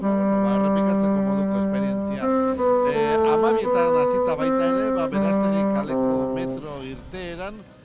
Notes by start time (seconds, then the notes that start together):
0.00 G3
2.19 C4
2.56 B3
2.92 A3
3.62 B3
4.37 C4
5.11 G3
5.85 C3